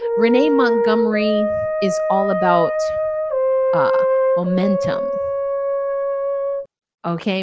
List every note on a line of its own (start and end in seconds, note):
0.00 1.11 A#4
1.11 3.30 D#5
3.30 4.41 C5
4.43 6.65 C#5